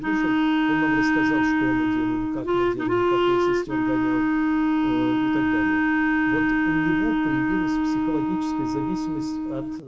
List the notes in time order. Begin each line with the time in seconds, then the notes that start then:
0.00 D#4
2.44 F4
2.76 D#4
2.87 F4
3.66 D#4